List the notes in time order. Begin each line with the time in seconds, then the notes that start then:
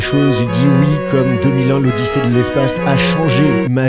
0.00 B3 F#4 B4 D#5
0.46 F3 G#4 C#5
0.91 F#3 F#4
1.37 A#4
1.84 G#3 B3 G#4 E5
2.06 A#3 C#4
2.30 B3 D#4 F#4 D#5
2.53 B4
2.75 F3 G#4 C#5
3.21 F#3 F#4 A#4
3.45 E4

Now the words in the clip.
choses? Il dit oui, comme 2001, l'Odyssée de l'espace a changé ma